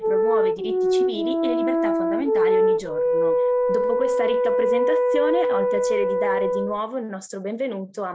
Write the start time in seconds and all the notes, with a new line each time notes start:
0.00 A4
0.57 F#4
1.12 E4
2.24 A4
2.85 B4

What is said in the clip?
promuove i diritti civili e le libertà fondamentali ogni giorno. Dopo questa ricca presentazione ho il piacere di dare di nuovo il nostro benvenuto a